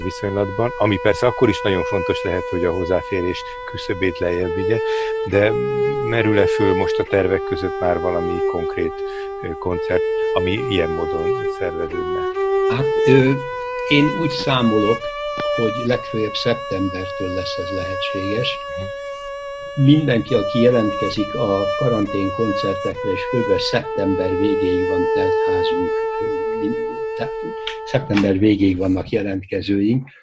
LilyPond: \new Staff \with { instrumentName = "violin" } { \time 4/4 \tempo 4 = 68 b'1~ | b'4 a'4 gis'4 a'4 | g'2. a'4 | g'4. fis'8 g'8 a'8 b'4~ |
b'8 cis''8 d''4 cis''2~ | cis''2. d''8 cis''8 | d''4 cis''4 b'4 a'4~ | a'1 | }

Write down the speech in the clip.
viszonylatban, ami persze akkor is nagyon fontos lehet, hogy a hozzáférés küszöbét lejjebb vigye, de merül-e föl most a tervek között már valami konkrét ö, koncert, ami ilyen módon szerveződne? Hát ö, én úgy számolok, hogy legfőjebb szeptembertől lesz ez lehetséges. Uh-huh mindenki, aki jelentkezik a karantén koncertekre, és kb. szeptember végéig van telt házunk, szeptember végéig vannak jelentkezőink,